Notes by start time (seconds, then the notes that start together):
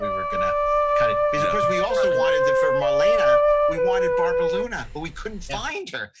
0.00 D5
1.89 C5
2.81 D5
3.75 B4